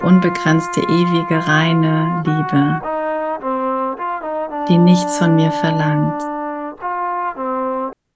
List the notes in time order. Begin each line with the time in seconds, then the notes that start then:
0.00 F4
2.25 F#4
2.83 D#4
3.40 C4
3.97 F4
4.21 D#4
4.49 D4
6.81 F4
7.35 C4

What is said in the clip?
unbegrenzte, ewige, reine Liebe, die nichts von mir verlangt,